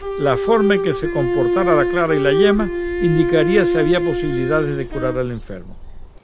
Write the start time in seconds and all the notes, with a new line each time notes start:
0.00 G4
1.02 F4
2.07 G4
2.57 F4
4.90 D#4